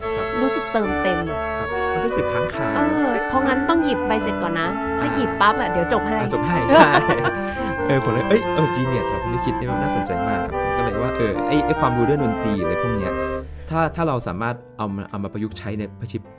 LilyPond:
<<
  \new Staff \with { instrumentName = "flute" } { \time 4/4 \tempo 4 = 143 e''2 fis''4 e''4 | fis''4 d''4 e''4 fis''4~ | fis''4 g''8 fis''8 e''2~ | e''4 fis''2 a''4 |
b''8 a''8 g''2. | a''4 ais''4 a''4 g''4 | f''4 g''4 dis''4 f''4 | g''4 f''8 dis''8 d''4 dis''4 | }
  \new Staff \with { instrumentName = "oboe" } { \time 4/4 cis''2 d''4 cis''4~ | cis''4 b'4 a'2~ | a'4 b'2 a'4~ | a'2. d''4~ |
d''2 c''2~ | c''2. b'4 | c''4 d''4 c''4 ais'4~ | ais'4 c''4 d''4 c''4 | }
  \new Staff \with { instrumentName = "clarinet" } { \time 4/4 a'1 | fis'2 e'4 d'4~ | d'2. cis'4~ | cis'4 d'2 f'4~ |
f'2 e'8 d'8 e'4 | f'4 g'4 f'8 e'8 d'4 | c'4 g'2 f'4 | dis'8 d'8 c'4 g'2 | }
  \new Staff \with { instrumentName = "bassoon" } { \time 4/4 a2 d'4 a4 | ais4 b4 cis'4 d'4 | cis'4 b4 g4 a4~ | a4 d2 d'8 c'8 |
ais8 a8 ais8 g8 c'8 ais8 a8 g8 | f4 e4 f4 g4 | a4 b4 c'4 d'4 | dis'4 a4 b4 c'4 | }
>>